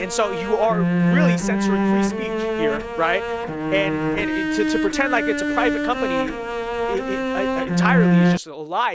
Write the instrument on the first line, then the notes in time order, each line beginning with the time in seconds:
cello
0.00 A#3
0.69 F3
1.40 G3
2.10 A3
2.80 A#3
3.48 D#3
4.21 D#4
4.91 D4
5.92 C4
6.28 A#3
6.98 C4
7.68 F3